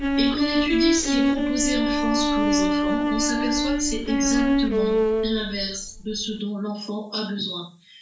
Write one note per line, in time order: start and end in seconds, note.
0.00 0.33 C#4
0.39 0.69 D4
0.69 1.02 E4
1.05 1.36 C#4
1.36 4.03 D4
4.07 4.70 C#4
4.70 5.37 A3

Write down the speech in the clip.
et qu'on étudie ce qui est proposé en France pour les enfants, on s'aperçoit que c'est exactement l'inverse de ce dont l'enfant a besoin.